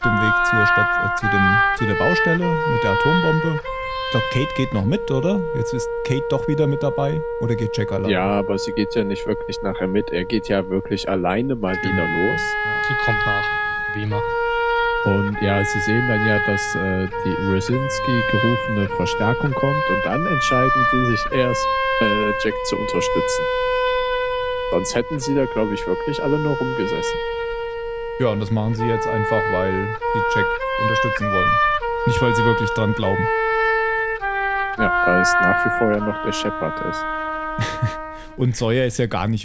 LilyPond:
\new Staff \with { instrumentName = "oboe" } { \time 4/4 \tempo 4 = 50 f'4 g'8 a'8 ais'4 c''4 | ais'1~ | ais'4.~ ais'16 gis'2 ais'16~ | ais'8. gis'4. ais'8 c''4 ais'16~ |
ais'16 c''8 d''4 c''4 b'4~ b'16~ | b'4 ais'2. | a'4 ais'8 c''8 d''8 ais'4 a'8~ | a'8 g'8 f'4 dis'2 | }